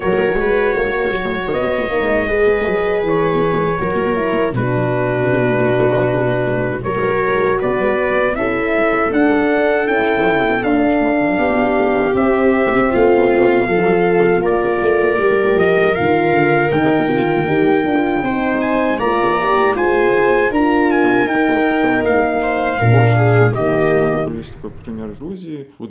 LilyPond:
<<
  \new Staff \with { instrumentName = "trumpet" } { \time 4/4 \tempo 4 = 79 cis''2 dis''2 | cis''2 b'2~ | b'4 cis''4 d''4 e''4 | fis''4 g''4 f''2 |
e''4 f''2 d''4~ | d''8 dis''8 f''4 g''2~ | g''8 gis''8 ais''4 gis''4 ais''8 gis''8 | g''4 f''2 dis''4 | }
  \new Staff \with { instrumentName = "viola" } { \time 4/4 ais'8 b'8 cis''2 b'4~ | b'4 ais'4 fis'2~ | fis'4 ais'4 b'4 a'4~ | a'2. g'4~ |
g'4 f'4 a'4 ais'4~ | ais'1 | c''4 d''4 c''4 ais'4~ | ais'4. c''8 ais'8 gis'8 g'4 | }
  \new Staff \with { instrumentName = "horn" } { \time 4/4 fis'2~ fis'8 dis'8 gis'4~ | gis'4 fis'8 e'8 d'2~ | d'4 fis'2 e'4 | d'4 e'4 d'2 |
c'2 f'2 | g'4 f'4 dis'8 f'8 g'8 f'8 | dis'4 f'8 g'8 gis'4 f'4 | dis'2 d'4 ais4 | }
  \new Staff \with { instrumentName = "tuba" } { \time 4/4 fis8 gis8 ais8 fis8 b8 ais8 gis8 fis8 | e4 fis4 b,2~ | b,4 fis4 b4 cis'4 | d'4 cis'4 d'4 b4 |
c'4 a4 f4 ais8 a8 | g8 f8 dis8 d8 dis4 dis'8 d'8 | c'4 ais4 f'4 d'4 | dis'4 ais4 ais,4 dis4 | }
>>